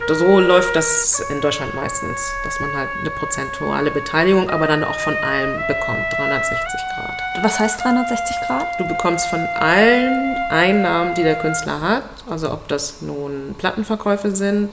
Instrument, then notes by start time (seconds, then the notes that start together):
trumpet
0.00 A#4
1.13 C#5
4.46 D#5
5.57 E5
6.65 F#5
7.78 F5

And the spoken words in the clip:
So läuft das in Deutschland meistens, dass man halt eine prozentuale Beteiligung, aber dann auch von allem bekommt, 360 Grad. Was heißt 360 Grad? Du bekommst von allen Einnahmen, die der Künstler hat, also ob das nun Plattenverkäufe sind